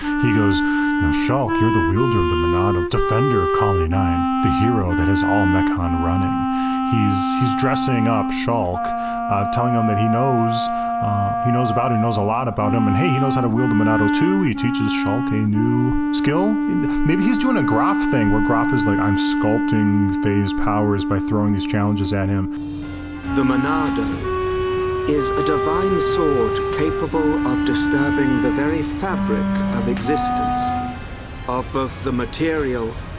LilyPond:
\new Staff \with { instrumentName = "clarinet" } { \time 4/4 \tempo 4 = 62 d'4. e'8 f'4 g'4 | c'4 d'4 c'2~ | c'4 ais2.~ | ais4 c'4 d'4 cis'4 |
d'1~ | d'1 | cis'4 fis'4 g'2 | d'2 g4 b4 | }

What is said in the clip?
He goes, You know, Shulk, you're the wielder of the Monado, defender of Colony 9, the hero that has all Mechon running. He's he's dressing up Shulk, uh, telling him that he knows uh, he knows about he knows a lot about him, and hey, he knows how to wield the Monado too. He teaches Shulk a new skill. Maybe he's doing a Grahf thing where Grahf is like, I'm sculpting Fei's powers by throwing these challenges at him. The Monado is a divine sword capable of disturbing the very fabric of existence, of both the material